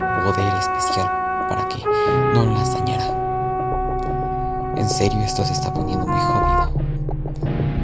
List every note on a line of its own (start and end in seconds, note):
0.00 1.80 F#4
1.84 2.44 G#4
2.44 6.06 F#4
6.06 6.67 F4